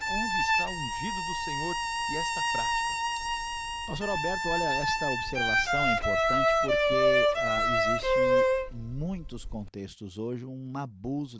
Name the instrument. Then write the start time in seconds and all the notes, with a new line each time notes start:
violin
0.00 A5
0.67 A#5
4.00 A5
5.34 G5
5.66 F5
6.02 E5
6.68 D5
7.35 E5
8.02 C5